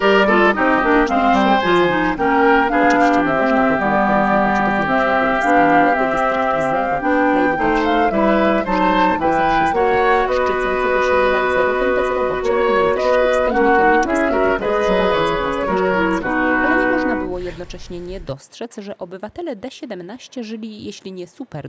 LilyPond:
<<
  \new Staff \with { instrumentName = "flute" } { \time 4/4 \tempo 4 = 111 d''4 dis''4 f''8 g''8 gis''4 | g''4 f''4 e''4 d''4~ | d''4 e''4 f''4 e''4~ | e''8 f''8 g''4. f''8 e''4 |
a''4 g''4 fis''4 dis''4~ | dis''2. cis''4 | dis''4 fis''4 e''4 dis''4 | cis''2 b'2 | }
  \new Staff \with { instrumentName = "oboe" } { \time 4/4 ais'8 a'8 g'4 c''2 | ais'4 gis'8 g'2~ g'8~ | g'1~ | g'2 c''4 b'4 |
c''4 b'4 cis''4 b'4~ | b'2. cis''4 | b'4 fis'4 gis'8 ais'8 b'4~ | b'4 ais'4 fis'2 | }
  \new Staff \with { instrumentName = "clarinet" } { \time 4/4 g'8 f'8 dis'8 d'8 c'4 f'8 dis'8 | cis'4 d'4~ d'16 c'8. b4~ | b4 c'4 d'4 c'4~ | c'4 d'4 dis'4 e'4 |
dis'4 e'4 fis'2~ | fis'1~ | fis'4 cis'8 dis'8 e'8 fis'8 gis'4~ | gis'4 fis'8 e'8 dis'2 | }
  \new Staff \with { instrumentName = "bassoon" } { \time 4/4 g4 c'8 ais8 gis8 g8 f4 | ais4 b4 c'4 g4~ | g4 c'4 b4 c'4~ | c'4 b4 a4 g4 |
fis4 e4 ais4 b4~ | b2. ais4 | b4 ais4 cis'4 gis8 fis8 | e8 cis8 fis4 b,2 | }
>>